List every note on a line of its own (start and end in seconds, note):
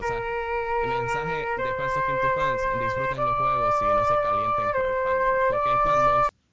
0.01 1.58 A#4
1.58 3.15 C5
3.17 4.73 D5
4.73 5.52 C5
5.52 6.29 D5